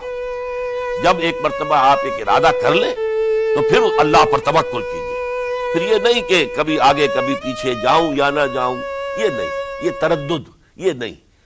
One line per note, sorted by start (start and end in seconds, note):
0.00 1.47 B4
1.47 2.22 C#5
2.25 2.95 B4
2.95 4.42 A4
4.42 6.64 B4
6.66 7.40 C#5
7.41 8.15 D#5
8.16 10.38 C#5